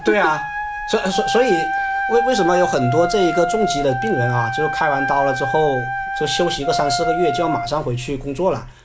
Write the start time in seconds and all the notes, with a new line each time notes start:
0.00 G#5
1.10 G5
2.75 F5
3.86 G5
6.60 F5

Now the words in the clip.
对啊，所所所以为为什么有很多这一个重疾的病人啊，就是开完刀了之后就休息个三四个月，就要马上回去工作了，